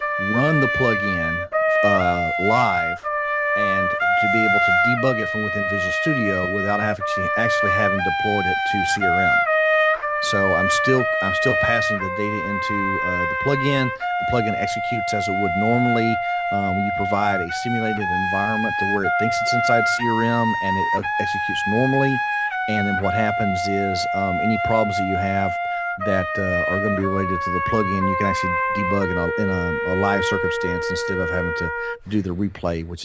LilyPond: \new Staff \with { instrumentName = "trumpet" } { \time 4/4 \tempo 4 = 60 d''4. dis''8 f''4 d''4 | f''4 dis''2 d''4 | g''4 f''8 dis''8 d''4 dis''4 | c''2 f''2~ |
f''4. fis''8 gis''4 f''4 | ais''4 gis''4. fis''8 f''4~ | f''2 dis''4 cis''4 | c''4 ais'2. | }